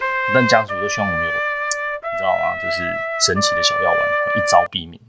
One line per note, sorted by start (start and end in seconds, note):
0.00 0.66 C5
0.68 2.01 D5
2.02 3.35 E5
3.35 4.66 D5